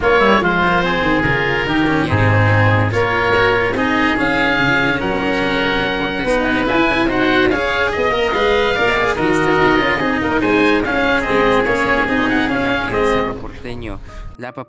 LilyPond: <<
  \new Staff \with { instrumentName = "oboe" } { \time 4/4 \tempo 4 = 144 cis''4 c''2 ais'4~ | ais'4 gis'2 cis''4~ | cis''4 dis''4 f''2 | fis''1 |
gis''4 fis''4 f''4 dis''4 | f''2 dis''2~ | dis''4 gis''4 f''4 dis''4 | cis''4 dis''8 fis''8 f''4 dis''4 | }
  \new Staff \with { instrumentName = "oboe" } { \time 4/4 f'8 e'8 f'4 gis'2 | g'4 dis'2 ais'4~ | ais'4 gis'2. | ais'2. b'4~ |
b'4 c''4 cis''4 dis''4~ | dis''4 d''4 ais'2 | gis'8 ais'8 c''4 gis'2~ | gis'1 | }
  \new Staff \with { instrumentName = "cello" } { \time 4/4 ais8 g8 gis8 ais8 c'4 f'4 | dis'8 cis'8 c'2 f'4 | fis'8 f'8 dis'4 cis'2~ | cis'2. dis'4 |
e'4 fis'4 gis'4. ais'8 | b'4 ais'8 gis'8 fis'4. f'8 | dis'2 cis'4 c'4 | cis'4 dis'4 cis'4 c'4 | }
  \new Staff \with { instrumentName = "tuba" } { \time 4/4 ais4 f4. dis8 cis4 | dis4 gis,2 ais4~ | ais4 c'4 cis'4 cis4 | fis2. b4 |
e'4 dis'4 cis'4 b8 ais8 | gis4 ais4 dis4 dis'8 cis'8 | c'8 ais8 gis4 cis'4 gis4 | ais4 c'4 cis'4 gis4 | }
>>